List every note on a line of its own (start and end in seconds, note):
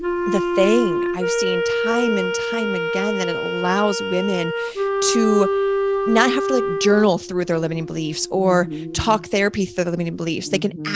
0.00 1.18 F4
1.18 4.71 A#4
4.74 7.09 G4
7.09 10.59 F4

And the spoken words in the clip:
the thing i've seen time and time again that it allows women to not have to like journal through their limiting beliefs or mm-hmm. talk therapy through their limiting beliefs. Mm-hmm. They can mm-hmm.